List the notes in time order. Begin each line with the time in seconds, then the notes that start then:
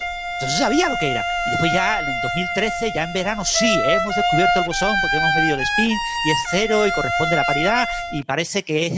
0.00 F5
3.53 E5
4.09 F5
4.70 G5
5.57 G#5
5.88 A#5
6.44 F5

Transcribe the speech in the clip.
entonces sabía lo que era. Y después ya en 2013, ya en verano, sí, hemos descubierto el bosón porque hemos medido el spin y es cero y corresponde a la paridad y parece que es